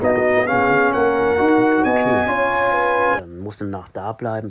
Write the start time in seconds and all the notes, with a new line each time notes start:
0.00 B3 D#4 F#4 D#5
0.46 C#4 G#4 F5
0.93 A#3 A#4 F#5
1.37 D#4 F#4
1.84 B3 D#5 G#5
2.25 C#4 F4 C#5
2.71 B4